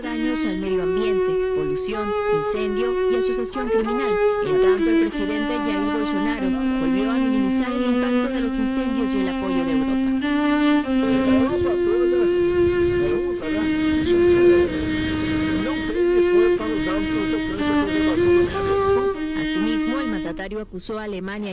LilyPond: \new Staff \with { instrumentName = "viola" } { \time 4/4 \tempo 4 = 94 dis'4 fis'2 gis'4 | fis'4. gis'16 a'16 gis'4 fis'8 e'8 | d'2 c'2 | b4 c'2. |
d'4 c'4 f'2~ | f'4 dis'4 f'4 dis'4~ | dis'4 f'4 dis'4. d'8 | dis'8 f'8 g'4 dis'2 | }